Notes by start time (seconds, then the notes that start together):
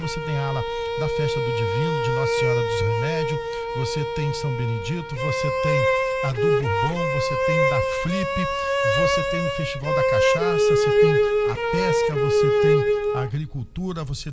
0.00 A#4
5.16 C5
6.35 G#4
6.63 A#4
6.94 C5
8.07 C#5
9.84 C5
10.39 G#4
11.55 A#4
12.13 G#4